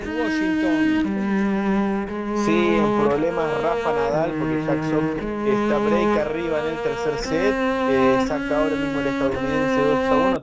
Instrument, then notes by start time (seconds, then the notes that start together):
cello
0.04 D#4
1.04 G3
2.07 G#3
3.11 A#3
4.12 D#3
5.21 G#3
6.20 A#3
7.24 C4
8.27 C#4
9.34 C4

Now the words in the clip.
en Washington. Sí, en problemas Rafa Nadal porque Jack Sock está break arriba en el tercer set. Eh, saca ahora mismo el estadounidense 2 a 1